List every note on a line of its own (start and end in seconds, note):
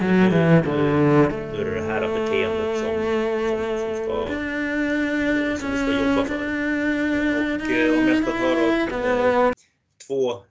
0.00 0.31 F#3
0.31 0.64 E3
0.65 1.30 D3
1.30 4.27 A3
4.27 5.59 D4
5.60 6.26 C#4
6.27 7.59 D4
7.59 8.22 D#4
8.22 8.88 E4
8.90 9.53 B3